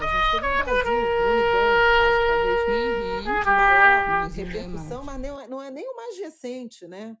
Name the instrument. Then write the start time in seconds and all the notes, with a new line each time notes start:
oboe
0.00 D#5
0.41 C#5
0.66 B4
0.84 A#4
3.25 G#4
3.45 G4